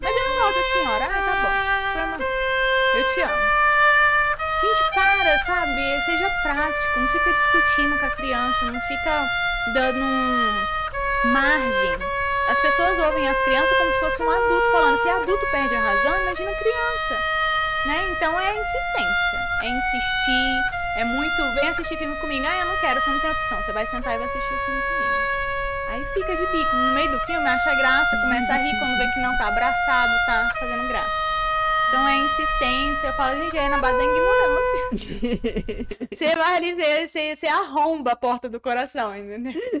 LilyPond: \new Staff \with { instrumentName = "oboe" } { \time 4/4 \tempo 4 = 55 c''4 g'4 c''4 d''4 | dis''8 g''8 f''4 d''4. dis''8 | f''4 dis''4 cis''8 c''8 cis''4 | c''4 ais'4 cis''4 dis''4~ |
dis''4 f''4 fis''4 f''4 | dis''2 cis''2 | dis''4 f''4 fis''4 f''4 | dis''2~ dis''8. cis''16 b'4 | }